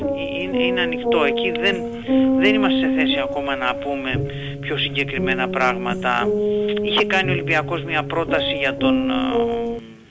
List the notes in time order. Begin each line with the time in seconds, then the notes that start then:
0.00 C#4
0.51 B3
1.03 A#3
2.07 C4
3.08 C#4
4.13 C#3
5.16 F#3
6.20 G#3
7.23 C#3
8.28 C#4
8.80 C4
9.31 A#3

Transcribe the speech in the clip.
Ε, Είναι, είναι ανοιχτό. Εκεί δεν, δεν είμαστε σε θέση ακόμα να πούμε πιο συγκεκριμένα πράγματα. Είχε κάνει ο Ολυμπιακός μια πρόταση για τον... ε,